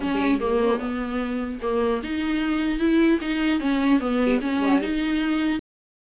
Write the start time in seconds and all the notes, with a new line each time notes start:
0.00 C#4
0.40 A#3
0.79 B3
1.62 A#3
2.03 D#4
2.79 E4
3.21 D#4
3.60 C#4
4.00 B3
4.41 C#4
4.81 D#4